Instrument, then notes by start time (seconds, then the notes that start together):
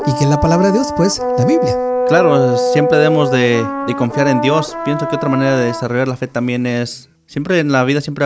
trombone
0.00 D4
1.14 B3
3.50 C#4
4.09 D4
4.68 E4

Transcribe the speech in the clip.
¿Y qué es la palabra de Dios? Pues la Biblia. Claro, siempre debemos de, confiar en Dios. Pienso que otra manera de desarrollar la fe también es, siempre en la vida siempre